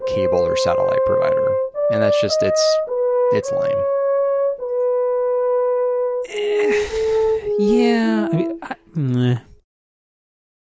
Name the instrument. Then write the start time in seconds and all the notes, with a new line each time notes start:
horn
0.00 C5
1.74 D5
2.29 D#5
2.87 B4
3.42 C#5
4.58 B4
6.30 G#4
6.89 A4
7.42 G#4
8.02 E4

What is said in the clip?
cable or satellite provider. And that's just it's it's lame. Yeah, I mean, I.